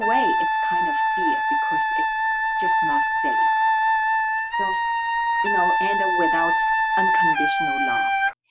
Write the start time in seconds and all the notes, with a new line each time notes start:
0.00 A5
4.51 A#5
5.45 A5
7.35 G5